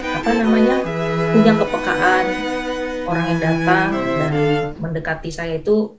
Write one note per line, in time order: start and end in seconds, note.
0.00 0.22 B3
0.00 0.20 D#4
0.00 0.24 B4
0.00 0.23 G5
0.21 0.44 C4
0.21 0.42 E4
0.21 0.43 A4
0.21 0.43 A5
0.42 0.84 B3
0.42 0.83 F#4
0.42 3.90 B4
0.42 0.84 D#5
0.83 1.66 E3
0.83 1.65 G#4
0.83 1.66 E5
1.66 3.09 B3
1.66 3.09 D#4
1.66 3.09 F#5
3.09 3.90 E3
3.09 4.31 E4
3.09 3.91 G#5
3.90 4.30 C3
3.90 4.30 C5
3.90 4.31 E5
4.30 4.75 D3
4.30 4.73 D4
4.30 4.71 A4
4.30 4.72 F5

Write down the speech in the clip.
apa namanya punya kepekaan orang yang datang dan mendekati saya itu